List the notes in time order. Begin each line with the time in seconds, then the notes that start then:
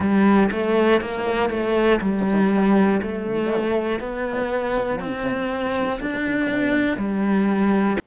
0.00 G3
0.51 A3
1.01 A#3
1.50 A3
2.00 G3
3.01 A3
4.00 B3
4.99 C4
6.00 D4
6.97 G3